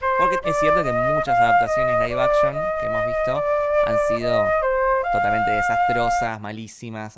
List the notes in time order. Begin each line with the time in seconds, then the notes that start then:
0.01 C5
0.43 D5
0.83 D#5
1.26 F5
1.66 D#5
2.09 D5
2.52 D#5
3.35 D5
4.20 D#5
4.62 C5
5.03 F5